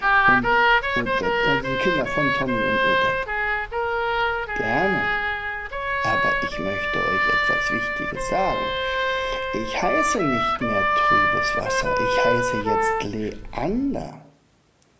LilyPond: \new Staff \with { instrumentName = "oboe" } { \time 4/4 \tempo 4 = 147 g'4 ais'4 cis''8 c''8 ais'4 | c''4 cis''4 c''2 | gis'4 ais'2 gis'4~ | gis'2 cis''2 |
d''1 | c''1 | d''4 e''4 d''2~ | d''8 c''8 b'2 a'4 | }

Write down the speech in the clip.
und Odette, also die Kinder von Tommy und Odette. Gerne, aber ich möchte euch etwas Wichtiges sagen. Ich heiße nicht mehr trübes Wasser, ich heiße jetzt Leander.